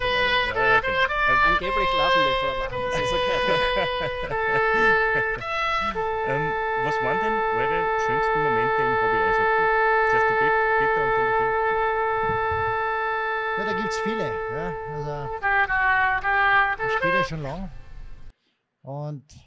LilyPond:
\new Staff \with { instrumentName = "oboe" } { \time 4/4 \tempo 4 = 111 b'4 a'8 c''8 d''4 c''4~ | c''4 b'2. | a'2 e''4 a'4~ | a'1~ |
a'1~ | a'1~ | a'1~ | a'8 g'8 fis'4 g'4 a'8 c''8 | }